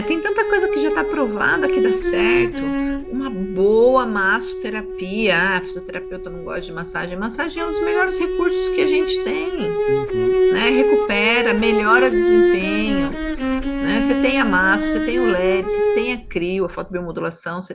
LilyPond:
\new Staff \with { instrumentName = "viola" } { \time 4/4 \tempo 4 = 119 gis'2. fis'4 | f'4 cis'4 fis'2~ | fis'1~ | fis'2. gis'4 |
fis'2. gis'4 | fis'4 gis'4 ais'4 gis'8 fis'8 | f'4 dis'8 cis'8 dis'8 c'8 cis'4~ | cis'4 dis'4 f'8 fis'8 gis'4 | }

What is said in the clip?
Tem tanta coisa que já está provada que dá certo. Uma boa massoterapia. Ah, fisioterapeuta não gosta de massagem. Massagem é um dos melhores recursos que a gente tem. Uhum. Né? Recupera, melhora desempenho. Né? Você tem a massa, você tem o LED, você tem a CRIO, a fotobiomodulação, você